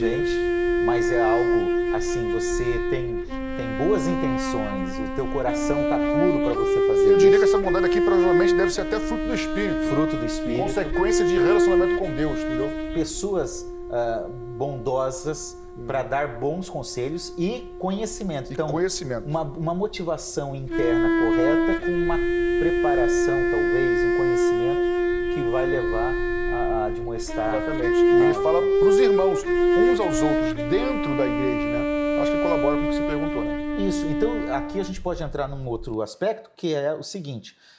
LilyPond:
\new Staff \with { instrumentName = "viola" } { \time 4/4 \tempo 4 = 55 f'2. c'4~ | c'4 d'4 g'4 f'4 | dis'2 f'4 dis'4 | f'1~ |
f'2. e'4 | f'1~ | f'4 dis'8 f'8 g'4 f'8 dis'8 | d'1 | }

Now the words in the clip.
gente, mas é algo assim, você tem tem boas intenções, o teu coração está puro para você fazer Eu diria isso. que essa bondade aqui provavelmente deve ser até fruto do Espírito. Fruto do Espírito. Consequência de relacionamento com Deus, entendeu? Pessoas uh, bondosas hum. para dar bons conselhos e conhecimento. Então, conhecimento. Uma, uma motivação interna correta com uma preparação, talvez, um conhecimento que vai levar a, a admoestar. Exatamente. E ele fala para os irmãos, uns aos outros, dentro da igreja, né? Acho que colabora com o que você perguntou, né? Isso. Então, aqui a gente pode entrar num outro aspecto, que é o seguinte: